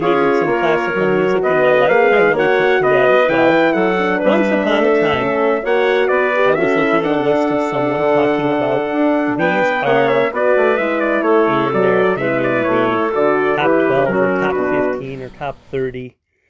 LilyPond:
<<
  \new Staff \with { instrumentName = "trumpet" } { \time 4/4 \tempo 4 = 128 cis''2. dis''4 | f''4 fis''4 dis''4 g''4 | fis''4 e''2. | fis''4 d''4 e''4 fis''4~ |
fis''1 | g''4 fis''8 e''8 d''4 e''8 d''8 | cis''4 d''4 e''8 d''8 cis''4 | d''4 b'4 ais'4 b'4 | }
  \new Staff \with { instrumentName = "clarinet" } { \time 4/4 gis'4 ais'2 b'4~ | b'4 cis''4 b'2 | a'4 b'4 a'2 | cis''4 b'4 a'2~ |
a'1 | b'4 cis''4 b'2 | a'2 b'4. a'8~ | a'4 g'4 fis'2 | }
  \new Staff \with { instrumentName = "horn" } { \time 4/4 f'2 fis'2 | gis'4 fis'2 e'4~ | e'8 d'2~ d'8 cis'4 | fis'4. g'8 fis'8 e'8 d'4~ |
d'1~ | d'4 cis'4 fis'4 e'4~ | e'4 fis'4 e'2 | fis'4 e'8. d'16 cis'4 d'4 | }
  \new Staff \with { instrumentName = "bassoon" } { \time 4/4 cis'4 ais4 fis4 b4 | ais8 gis8 ais4 b4 e4 | fis4 g4 a2 | ais4 b4 cis'4 d'4~ |
d'4 d2 d'4 | b4 ais4 b8 a8 gis4 | a4 fis4 gis4 a4 | d4 e4 fis4 b,4 | }
>>